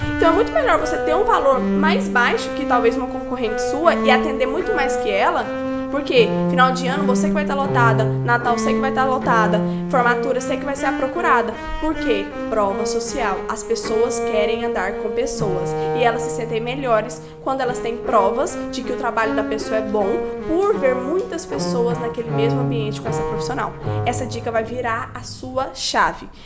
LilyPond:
\new Staff \with { instrumentName = "double bass" } { \time 4/4 \tempo 4 = 78 d'4 b4 g4 c'4~ | c'8 b8 a4 b4 c'4 | f4 g4 c4 a4 | f4 ais8 c'8 d'8 ais8 dis'8 d'8 |
c'8 ais8 gis4 ais2 | dis2. gis8 ais8 | c'8 gis8 cis'8 c'8 ais8 gis8 fis4 | f8 dis8 cis4 dis4 gis,4 | }